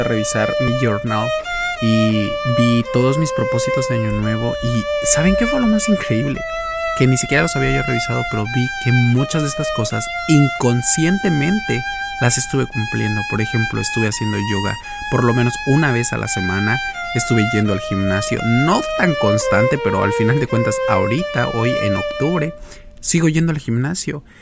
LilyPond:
\new Staff \with { instrumentName = "violin" } { \time 4/4 \tempo 4 = 85 d''4. dis''8 f''8 dis''8 d''4 | c''2 d''2~ | d''4 e''4 f''2 | g''4 dis''4 f''4 g''4~ |
g''2 gis''4 g''8 gis''8 | ais''4 gis''2 g''4 | f''4 dis''4 f''8 dis''8 d''8 c''8 | ais'4 c''4 d''2 | }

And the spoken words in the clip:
a revisar mi journal y vi todos mis propósitos de año nuevo y ¿saben qué fue lo más increíble? Que ni siquiera los había yo revisado, pero vi que muchas de estas cosas inconscientemente las estuve cumpliendo. Por ejemplo, estuve haciendo yoga por lo menos una vez a la semana, estuve yendo al gimnasio, no tan constante, pero al final de cuentas, ahorita, hoy en octubre, sigo yendo al gimnasio.